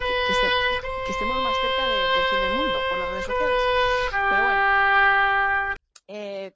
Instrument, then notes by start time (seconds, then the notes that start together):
oboe
0.00 B4
0.82 C5
3.28 B4
4.11 G4